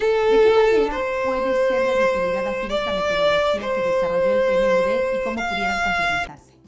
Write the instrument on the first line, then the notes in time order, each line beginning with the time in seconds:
violin
0.00 A4
0.91 C5
2.69 D5
3.61 C5
5.36 F5